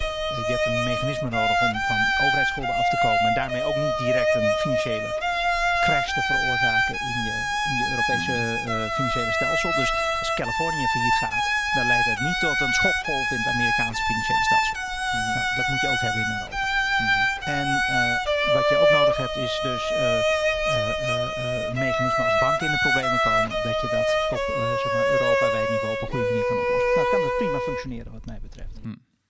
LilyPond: \new Staff \with { instrumentName = "violin" } { \time 4/4 \tempo 4 = 69 dis''4. f''8 g''4 f''4 | dis''2 f''4 g''4 | gis''2 e''2 | a''4 gis''4 fis''4 gis''4 |
a''4 fis''2 g''4 | fis''4 d''4 dis''2~ | dis''4 e''4 fis''8 e''8 dis''4 | cis''2 b'2 | }